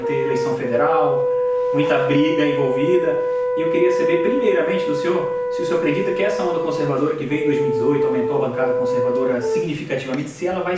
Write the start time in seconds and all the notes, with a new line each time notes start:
0.00 A#4
0.61 B4
7.29 A4
8.50 B4
9.39 A4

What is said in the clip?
ter eleição federal, muita briga envolvida. E eu queria saber, primeiramente, do senhor, se o senhor acredita que essa onda conservadora que veio em 2018, aumentou a bancada conservadora significativamente, se ela vai